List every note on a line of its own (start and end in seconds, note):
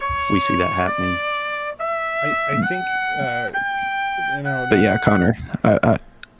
0.00 0.86 C#5
0.86 1.74 D5
1.79 2.62 E5
2.62 3.51 F#5
3.52 4.40 G5
4.44 5.31 F#5